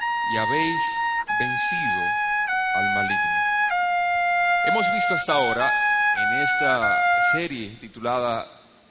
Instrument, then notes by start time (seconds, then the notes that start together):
trumpet
0.00 A#5
1.27 G#5
2.47 F#5
3.08 G#5
3.70 F5
5.27 F#5
5.58 G#5
6.16 F#5
6.81 F5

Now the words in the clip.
y habéis vencido al maligno. Hemos visto hasta ahora en esta serie titulada